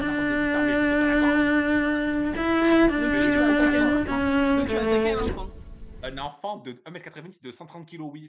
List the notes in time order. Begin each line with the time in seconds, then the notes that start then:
0.00 D4
2.36 E4
2.89 D4
4.07 C#4
4.68 A3